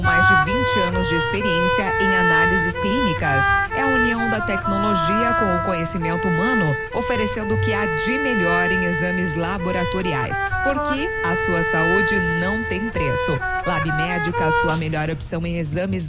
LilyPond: \new Staff \with { instrumentName = "oboe" } { \time 4/4 \tempo 4 = 130 fis'4 b'4 ais'4 b'4 | a'2 b'4 g'4 | a'4 g'8 f'8 e'2~ | e'4 a'2 b'4 |
a'1~ | a'8. b'4 a'8 g'8 fis'8 d'8 a'16~ | a'1 | b'4 fis'8 cis''8 fis'8 gis'8 ais'4 | }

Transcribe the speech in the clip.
mais de 20 anos de experiência em análises clínicas. É a união da tecnologia com o conhecimento humano, oferecendo o que há de melhor em exames laboratoriais, porque a sua saúde não tem preço. Lab Médica, a sua melhor opção em exames